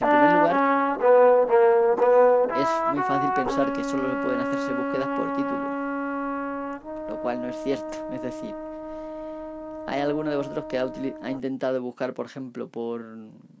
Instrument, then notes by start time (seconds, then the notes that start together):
trombone
0.02 D4
0.49 C#4
1.01 B3
1.47 A#3
1.99 B3
2.49 E4
2.96 F#4
3.48 C#4
6.81 D#4